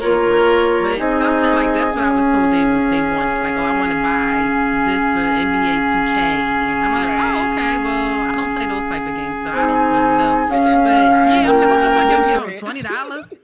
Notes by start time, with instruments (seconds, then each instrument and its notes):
0.00 bassoon A#3, clarinet F4, oboe A#4, flute C#5
0.95 bassoon C4, clarinet D#4, oboe G#4, flute D#5
1.91 clarinet C#4, bassoon C#4, flute F5
3.83 bassoon C#3
9.52 bassoon C4, clarinet D#4, flute G#5
10.48 bassoon C#4, clarinet C#4, flute F5
11.43 bassoon A#3, oboe A#4, flute G5